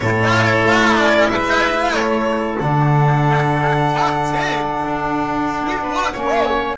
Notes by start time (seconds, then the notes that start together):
0.00 A2 E4 A4 C#5
0.63 A3
0.97 D5
1.28 G#3 B4 E5
1.92 A3 A4 C#5
2.58 D3 D4 F#5
4.84 D4
5.82 B4
6.12 A#3 C#4 C#5